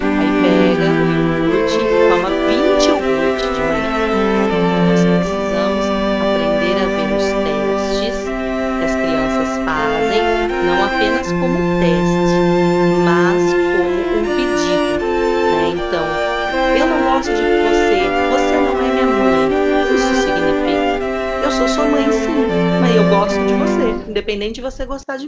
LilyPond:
<<
  \new Staff \with { instrumentName = "violin" } { \time 4/4 \tempo 4 = 80 g'2 c''4 d''4 | e''2 d''2~ | d''2. e''4~ | e''4 f''4 g''4 a''4~ |
a''2. ais''4 | a''4 g''2 f''4~ | f''4 e''4 g''4. f''8 | e''2 d''2 | }
  \new Staff \with { instrumentName = "violin" } { \time 4/4 d'4 e'4. a'8 g'4~ | g'4 a'2 g'4~ | g'1~ | g'4 a'4 ais'8 c''4.~ |
c''2. d''4 | a'4 d''4 c''8 ais'8 a'4 | g'1~ | g'4 a'2 g'8 f'8 | }
  \new Staff \with { instrumentName = "viola" } { \time 4/4 b2 a8 f'8 e'8 d'8 | c'2. b4~ | b2. c'4~ | c'4. f'4 e'8 f'4~ |
f'1~ | f'2 e'4 f'4 | d'4 c'4 d'8 c'8 d'4 | c'2. b4 | }
  \new Staff \with { instrumentName = "cello" } { \time 4/4 g8 fis8 e4 a4 b4 | c'8 b8 a8 g8 f4 g4~ | g2. c'4~ | c'4 a4 c'4 f4~ |
f2 f'8 e'8 d'4 | c'4 ais4 c'4 d'4 | b4 c'4 b2 | c'4 a4 f4 g4 | }
>>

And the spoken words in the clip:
Aí pega o iogurte e toma 20 iogurte de manhã. Então nós precisamos aprender a ver os testes que as crianças fazem não apenas como teste, mas como um pedido, né? Então, eu não gosto de você, você não é minha mãe. O que isso significa? Eu sou sua mãe, sim, mas eu gosto de você, independente de você gostar de